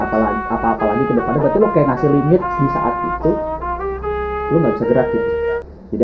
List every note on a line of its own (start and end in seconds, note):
0.00 0.79 F#4
0.79 1.18 G#4
1.18 1.38 F#4
1.41 1.60 D#4
1.60 1.96 F4
1.96 2.36 F#4
2.41 3.21 F4
3.21 3.60 D#4
3.60 3.79 F4
3.79 3.99 G4
4.02 4.82 G#4
4.82 5.62 A#4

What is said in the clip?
apa lagi apa apa lagi ke depannya berarti lo kayak ngasih limit di saat itu lo nggak bisa gerak gitu jadi